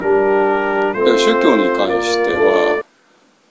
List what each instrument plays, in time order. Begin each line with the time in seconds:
0.00 tuba G3, trombone D4, horn G4, trumpet A#4
0.93 tuba A3, trombone C4, horn F4, trumpet C5
1.86 tuba A#3, trombone A#3, trumpet D5
2.32 tuba A3, trombone D4